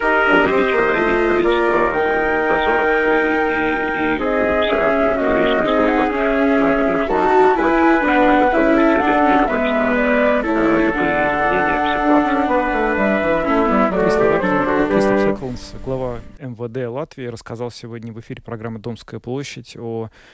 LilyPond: <<
  \new Staff \with { instrumentName = "flute" } { \time 4/4 \tempo 4 = 125 dis''2. d''4 | g''1~ | g''8. dis''4 e''4 dis''4~ dis''16~ | dis''16 fis''8 e''2 a''4 gis''16~ |
gis''8. fis''4 e''4 fis''4 e''16~ | e''8. d''4 cis''4 fis''4~ fis''16~ | fis''2. e''4~ | e''4 d''4 c''4 b'4 | }
  \new Staff \with { instrumentName = "trumpet" } { \time 4/4 ais'4 c''2 ais'4~ | ais'1~ | ais'8. gis'2 fis'4 gis'16~ | gis'2~ gis'8. fis'4 b'16~ |
b'2~ b'16 a'4. b'16~ | b'4.~ b'16 a'2~ a'16~ | a'2 b'2 | e'4 fis'8 g'8 a'8 fis'8 g'4 | }
  \new Staff \with { instrumentName = "viola" } { \time 4/4 g'2 f'2 | dis'1~ | dis'4.~ dis'16 cis'4 ais4 dis'16~ | dis'8. cis'2 fis'4 e'16~ |
e'8. d'4 e'4 d'8 cis'8 b16~ | b4.~ b16 e'4 d'4~ d'16~ | d'1 | cis'8 b8 a4 d'2 | }
  \new Staff \with { instrumentName = "bassoon" } { \time 4/4 dis'8 d'8 c'8 ais8 a4 ais4 | dis1~ | dis8. c'4 cis'2 c'16~ | c'8. cis'2 dis'4 e'16~ |
e'8. b4 cis'4 d'4 gis16~ | gis4.~ gis16 a4 d4~ d16~ | d4 d'8 cis'8 b8 a8 g8 e8 | a8 g8 fis8 e8 fis8 d8 g4 | }
>>